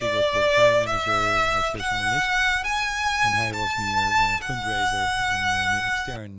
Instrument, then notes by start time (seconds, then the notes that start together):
violin
0.00 D5
0.86 E5
1.79 F#5
2.64 G#5
3.52 A5
4.41 F#5